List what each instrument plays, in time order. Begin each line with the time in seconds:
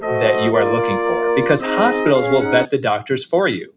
0.00 bassoon A3, saxophone F#4, horn C5, trumpet D#5
0.52 bassoon A#3, saxophone F4, horn A#4, trumpet D5
1.57 bassoon C4, saxophone D#4, horn G#4, trumpet D#5
2.14 bassoon C#4, saxophone C#4, trumpet F5
2.40 saxophone D#4, trumpet F#5